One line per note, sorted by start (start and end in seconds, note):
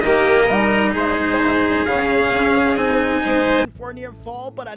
0.00 0.49 D#3
0.00 0.50 A#3
0.00 0.45 G4
0.00 0.91 D#5
0.45 0.95 G3
0.45 1.86 D#4
0.45 0.90 A#4
0.92 1.39 G#3
0.92 3.19 G#4
0.92 1.85 C5
1.39 1.85 G#2
1.85 2.31 C#3
1.85 2.75 C#4
1.85 2.76 F5
2.33 2.75 C#4
2.75 3.21 C4
2.75 3.65 D#4
2.75 3.65 G#5
3.23 3.65 G#3
3.23 3.65 C5